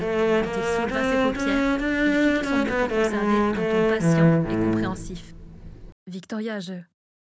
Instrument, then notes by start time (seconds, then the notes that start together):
cello
0.00 A3
0.44 A#3
0.89 C4
1.35 C#4
1.79 D4
2.44 C#4
2.68 B3
2.89 A3
3.10 G#3
3.56 A3
4.00 E3
4.44 A2